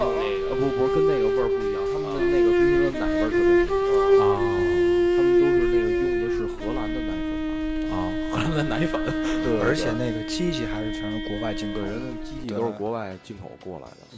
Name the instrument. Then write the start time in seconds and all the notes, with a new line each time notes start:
viola
0.00 G4
2.18 F4
2.93 D#4
3.31 F4
3.68 G4
4.36 F4
6.59 D#4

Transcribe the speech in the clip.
那个？呃不不是跟那个味儿不一样，他们的啊那个冰淇淋的奶味儿特别浓，嗯，哦他们都是那个用的是荷兰的奶粉嘛。啊，荷兰的奶粉对对而且那个机器还是全是国外进口。人家机器对都是国外进口过来的。